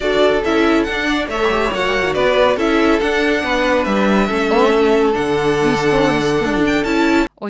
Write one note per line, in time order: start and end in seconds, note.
0.00 0.43 D4
0.00 0.43 F#4
0.00 1.06 A4
0.00 0.42 D5
0.44 0.87 C#4
0.44 0.88 E4
0.44 0.83 E5
0.83 1.27 D4
0.83 1.31 D4
0.83 1.26 F#5
1.06 1.28 D5
1.27 1.70 A3
1.27 1.50 A4
1.27 2.14 C#5
1.27 1.72 E5
1.50 1.72 G4
1.72 2.15 A#3
1.72 2.58 F#4
1.72 2.14 F#5
2.14 2.57 B3
2.14 2.56 B4
2.14 2.57 D5
2.56 2.99 C#4
2.56 3.01 E4
2.56 3.42 A4
2.56 3.00 E5
3.00 4.28 D4
3.00 3.43 D4
3.00 3.84 F#5
3.43 3.86 B3
3.43 4.28 B4
3.84 4.29 G3
3.84 5.12 E5
4.28 5.15 A3
4.28 5.13 C#4
4.28 7.27 A4
5.13 6.43 D3
5.13 6.84 D4
5.13 6.64 F#5
6.43 6.84 D4
6.66 6.84 G5
6.84 7.27 C#4
6.84 7.27 E4
6.84 7.26 A5